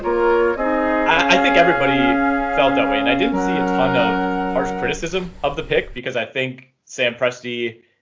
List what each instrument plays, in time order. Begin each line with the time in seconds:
0.00 bassoon A#3, clarinet F4, oboe A#4, flute C#5
0.55 bassoon C4, clarinet D#4, oboe G#4, flute D#5
1.10 clarinet C#4, bassoon C#4, flute F5
2.79 bassoon C#3
3.32 bassoon F#3, oboe A#4, flute F#5